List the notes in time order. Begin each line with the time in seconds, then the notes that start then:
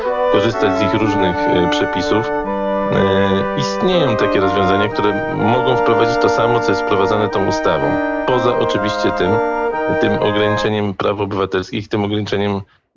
0.00 B3 F#4 B4
0.07 D5
0.31 G4
0.51 C#4 F#4 A4 E5
0.76 E4
0.99 D4 F#5
2.00 D3
2.43 G3 B4 D5
2.94 G4
3.90 C4 C5 D#5
4.18 D4
4.39 F4 A#4 F5
4.89 D#4 G5
5.37 A#3 D4 F5
7.28 D#4 G5
7.79 D4
8.26 C4 C5
8.51 A#3
8.74 G#3 F5
9.21 A#3 D4 A#4
9.71 D#3 D#4 G5
10.18 G#3 C5 G#5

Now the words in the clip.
korzystać z ich różnych e, przepisów, e, istnieją takie rozwiązania, które mogą wprowadzić to samo, co jest wprowadzane tą ustawą. Poza oczywiście tym, tym ograniczeniem praw obywatelskich, tym ograniczeniem